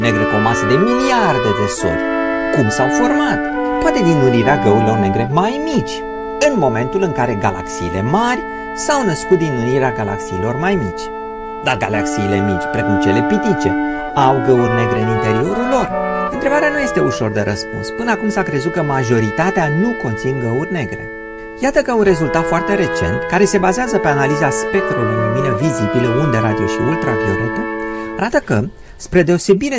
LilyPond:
<<
  \new Staff \with { instrumentName = "flute" } { \time 4/4 \tempo 4 = 68 d''2 e''4 fis''4~ | fis''4 g''4 e''2~ | e''1~ | e''4. fis''2~ fis''8~ |
fis''4. e''8 d''8 cis''8 d''8 cis''8~ | cis''1~ | cis''4 b'2 cis''4 | d''4 e''8 d''8 cis''2 | }
  \new Staff \with { instrumentName = "oboe" } { \time 4/4 a'4 b'4 a'2 | b'2 a'2~ | a'1~ | a'1~ |
a'8 d''8 cis''8 b'8 a'8 gis'4 a'8~ | a'1~ | a'4 gis'2 a'4~ | a'4 b'4 a'2 | }
  \new Staff \with { instrumentName = "clarinet" } { \time 4/4 fis'2 e'4 d'4~ | d'2 cis'2~ | cis'1~ | cis'4. d'2~ d'8 |
e'8 fis'4 b4 e'4.~ | e'1~ | e'1 | fis'4 e'2. | }
  \new Staff \with { instrumentName = "bassoon" } { \time 4/4 d'8 cis'8 b4 cis'4 d'4 | b4 g4 a2~ | a1~ | a4. d'2~ d'8 |
cis'8 b8 a8 gis8 fis8 e4 a8~ | a1~ | a4 e2 a4 | gis8 fis8 gis4 a2 | }
>>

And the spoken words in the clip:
negre cu o masă de miliarde de sori. Cum s-au format? Poate din unirea găurilor negre mai mici, în momentul în care galaxiile mari s-au născut din unirea galaxiilor mai mici. Dar galaxiile mici, precum cele pitice, au găuri negre în interiorul lor? Întrebarea nu este ușor de răspuns. Până acum s-a crezut că majoritatea nu conțin găuri negre. Iată că un rezultat foarte recent, care se bazează pe analiza spectrului în lumină vizibilă, unde radio și ultraviolete, arată că, spre deosebire